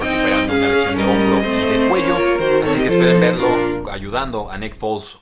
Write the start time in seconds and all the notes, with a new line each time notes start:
0.00 C4 D#4 D#5 G5
0.48 C#4 G#4 F5
0.94 G3 A#4 D#5
1.41 A3 C4 C5
1.91 A#3 C#4 C#5
2.15 F4 A#4
2.39 D#3 F#4 C5
2.64 C4 A4 C#5
2.76 G4 D#5
2.87 F3 F4 A4 C5
3.12 D#4
3.36 A#2 D4 F4 A#4